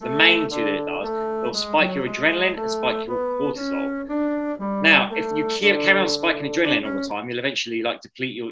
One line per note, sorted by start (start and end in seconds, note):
0.00 0.49 A3
0.49 1.00 D3
1.02 1.52 A3
1.52 1.77 G#3
1.79 2.04 F#3
2.04 2.55 G#3
2.55 3.06 A3
3.07 3.54 B3
3.54 4.05 C#4
4.08 4.58 D4
4.58 5.09 G3
5.09 5.60 A3
5.60 6.61 D3
6.62 6.82 D4
6.82 7.07 C#4